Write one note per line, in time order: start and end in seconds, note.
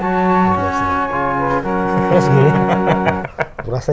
0.00 0.54 F#3
0.00 1.10 F#4
0.00 1.36 C#5
0.00 0.54 A5
0.55 1.09 C#4
0.55 1.62 G#5
1.11 1.63 C#3
1.11 1.63 F4
1.37 1.62 B4
1.62 3.25 F#3
1.62 3.25 C#4
1.62 3.24 A#4
1.62 3.24 F#5